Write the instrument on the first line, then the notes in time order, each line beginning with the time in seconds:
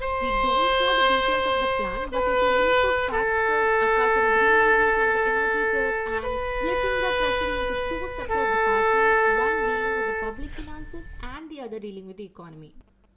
oboe
0.00 C5
2.12 B4
3.11 A4
6.23 B4
8.29 A4